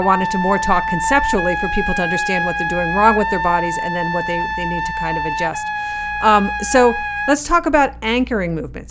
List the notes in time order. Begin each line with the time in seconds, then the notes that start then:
0.00 A5
1.36 G#5
3.19 A5
5.52 G#5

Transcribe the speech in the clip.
wanted to more talk conceptually for people to understand what they're doing wrong with their bodies and then what they they need to kind of adjust. Um, so let's talk about anchoring movement.